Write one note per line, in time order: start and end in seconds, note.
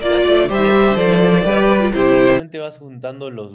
0.00 0.24 A#3
0.00 0.49 F4
0.00 0.48 D5
0.00 0.49 D5
0.26 0.50 A3
0.48 0.96 G3
0.48 0.94 G4
0.48 1.44 C5
0.48 0.96 E5
0.94 1.44 F3
0.94 1.42 A4
0.94 1.92 D5
1.44 1.92 G3
1.44 1.80 G4
1.44 1.92 B4
1.80 1.92 F4
1.92 2.40 C3
1.92 2.40 E4
1.92 2.40 G4
1.92 2.40 C5